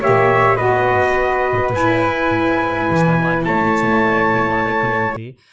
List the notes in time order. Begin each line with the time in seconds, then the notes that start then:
0.00 A#3 G4 C#5 E5
0.55 B3 F#4 B4 D#5
1.73 E4 G#5
2.89 E3
3.44 A3 C#5 A5